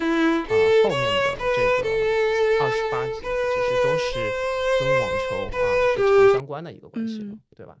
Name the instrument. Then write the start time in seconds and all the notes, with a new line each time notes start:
violin
0.00 E4
0.49 A4
0.89 C#5
1.39 B4
1.82 A4
3.22 B4
4.11 C5
5.52 B4
5.96 G4